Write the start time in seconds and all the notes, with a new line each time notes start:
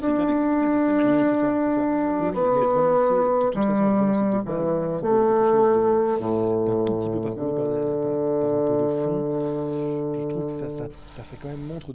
0.00 D4
2.33 B3
3.54 G3
4.44 E3
5.01 A3
6.18 A2
7.35 D3